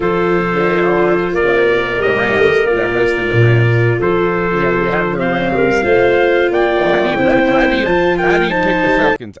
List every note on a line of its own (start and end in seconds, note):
0.00 1.32 F3
0.00 1.98 F4
0.00 1.32 A4
0.00 1.34 C5
1.32 1.98 A#3
1.32 3.98 A#4
1.32 2.01 D5
1.98 2.32 G3
1.98 2.67 G4
1.98 2.66 D#5
2.37 2.64 A3
2.64 3.31 A#3
2.64 5.16 F4
2.64 3.99 D5
3.32 3.98 A#2
3.98 5.49 F3
3.98 5.15 A4
3.98 5.18 C5
5.16 5.82 C4
5.16 5.51 C5
5.16 6.52 F5
5.50 5.84 G3
5.50 5.84 A#4
5.82 6.50 A3
5.82 7.15 F4
5.82 6.50 C5
6.50 7.17 A#3
6.50 7.16 D5
6.50 7.83 G5
7.15 7.85 C4
7.15 7.82 E4
7.15 8.16 C5
7.83 8.84 F3
7.83 8.49 F4
7.83 8.17 A5
8.17 8.49 A#4
8.17 8.50 G5
8.49 9.16 D#4
8.49 9.16 C5
8.49 9.16 A5
8.84 9.00 G3
9.00 9.16 A3